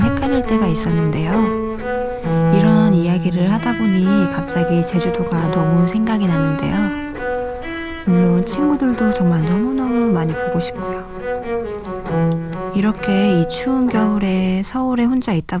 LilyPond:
\new Staff \with { instrumentName = "double bass" } { \time 4/4 \tempo 4 = 134 cis'8 b8 a4 gis4 a4 | b4 e2. | e'4 cis'4 b4 ais4 | fis2 cis'4 d'4 |
b4 e'4 ais4 fis4 | b4 gis4 ais4 b4 | fis4 b8 ais8 gis8 fis8 e4 | fis4 b2 fis4 | }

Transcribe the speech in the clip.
헷갈릴 때가 있었는데요. 이런 이야기를 하다 보니 갑자기 제주도가 너무 생각이 나는데요. 물론 친구들도 정말 너무너무 많이 보고 싶고요. 이렇게 이 추운 겨울에 서울에 혼자 있다